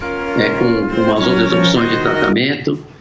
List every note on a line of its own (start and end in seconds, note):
0.00 0.87 A#3
0.00 0.89 C#4
0.00 1.18 F4
0.00 0.85 A#4
0.89 1.19 G#3
0.89 1.18 C4
0.89 1.15 C5
1.15 1.47 F#3
1.15 1.77 C#4
1.15 1.74 C#5
1.22 1.77 A#4
1.47 1.76 F3
1.76 2.33 D#3
1.76 2.33 F#4
1.76 2.06 C5
1.76 2.33 D#5
2.06 2.33 A#4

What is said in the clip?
é, com, com umas outras opções de tratamento.